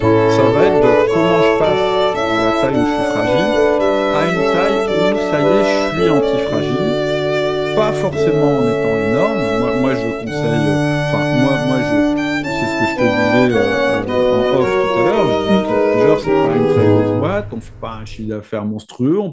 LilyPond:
<<
  \new Staff \with { instrumentName = "violin" } { \time 4/4 \tempo 4 = 111 a'4. b'8 cis''4 d''4 | e''4 fis''2 e''4~ | e''4 d''8 e''2 d''8~ | d''2. e''4~ |
e''2. fis''4~ | fis''2~ fis''8 g''8 a''4 | g''4 fis''4 dis''4 cis''4 | dis''4 b'4 ais'8 gis'4. | }
  \new Staff \with { instrumentName = "saxophone" } { \time 4/4 e'4 fis'8 gis'8 a'2~ | a'2 b'2 | a'2 b'4 a'4~ | a'1~ |
a'1~ | a'1 | b'4 cis''4 b'4 ais'4~ | ais'4. gis'8 g'4 dis'4 | }
  \new Staff \with { instrumentName = "horn" } { \time 4/4 cis'4 d'4 e'4 fis'4 | e'4 d'2. | cis'4 d'2 cis'4 | fis'2. cis'4~ |
cis'2. d'4~ | d'2. e'4 | d'4 cis'4 fis'4. f'8 | dis'2 cis'8 b4. | }
  \new Staff \with { instrumentName = "tuba" } { \time 4/4 a,4 a2 fis4 | cis'4 d'8 cis'8 b8 a8 g4~ | g4 fis4 g4 a4 | d2. a4~ |
a2. d4~ | d2 d'4 cis'4 | b4 ais4 b4 fis4 | g4 gis4 dis4 gis,4 | }
>>